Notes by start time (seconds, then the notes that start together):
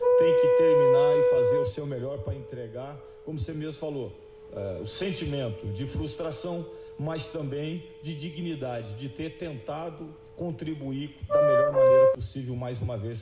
0.00 B4
1.73 A4
11.30 D5
11.73 C5